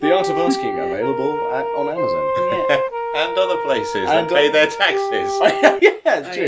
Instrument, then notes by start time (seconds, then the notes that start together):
saxophone
0.00 G4
0.99 A#4
1.94 C5
2.90 A#4
4.86 G4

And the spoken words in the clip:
The Art of Asking available at on Amazon. Yeah. and other places And that pay their taxes. yeah, it's true.